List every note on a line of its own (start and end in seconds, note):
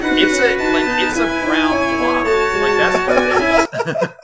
0.00 0.30 D#4
0.00 0.84 F#4
0.00 1.70 B4
0.00 0.57 F#5
0.30 0.58 C#4
0.58 0.85 D#4
0.58 1.14 A5
0.85 1.13 B3
0.85 1.14 D#4
1.14 2.26 E4
1.14 1.42 E4
1.14 2.24 G#5
1.42 1.70 D#4
1.70 1.98 C#4
1.70 3.10 C#5
1.99 2.23 B3
2.23 2.52 A3
2.23 3.39 F#4
2.23 3.08 A5
2.53 2.79 G#3
2.79 3.06 F#3
3.06 3.34 B3
3.06 3.38 D5
3.06 3.65 G#5
3.38 3.65 C#4
3.38 3.65 E4
3.38 3.65 E5